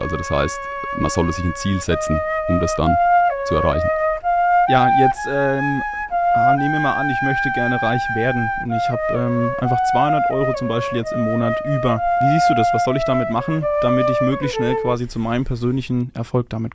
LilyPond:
\new Staff \with { instrumentName = "flute" } { \time 4/4 \tempo 4 = 128 cis''1 | dis''2 f''4 cis''4 | dis''4 f''4 g''4 gis''4~ | gis''4 f''4 g''2~ |
g''2~ g''8 f''8 dis''8 cis''8~ | cis''8 fis''4 f''8 dis''8 cis''4 dis''8~ | dis''4. f''2 e''8~ | e''8 cis''8 d''4. cis''16 b'16 a'4 | }